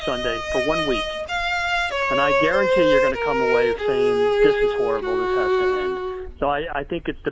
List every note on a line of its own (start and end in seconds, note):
0.00 1.25 D#5
1.28 1.90 F5
1.90 2.51 C#5
2.51 3.13 C5
3.13 3.76 A#4
3.78 5.01 G#4
5.01 6.26 F#4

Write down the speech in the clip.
Sunday for one week. And I guarantee you're going to come away saying, this is horrible, this has to end. So I, I think it's the